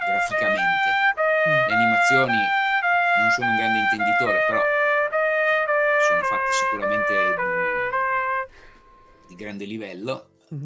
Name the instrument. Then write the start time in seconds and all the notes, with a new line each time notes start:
trumpet
0.00 F5
0.30 D#5
0.57 G5
1.16 D#5
1.69 F5
2.27 G5
2.82 F5
3.40 G5
3.98 F5
4.26 D#5
4.52 D5
5.11 D#5
5.67 D5
6.21 C5
6.81 D5
7.37 B4
7.91 C5